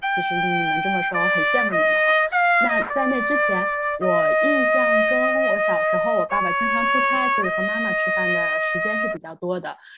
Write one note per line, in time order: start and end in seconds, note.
0.02 1.13 G5
1.13 1.70 D5
1.71 2.29 D#5
2.31 2.69 F5
2.69 2.83 D#5
2.89 4.01 D5
4.01 6.29 D#5
6.29 7.42 C#5
7.42 9.14 D#5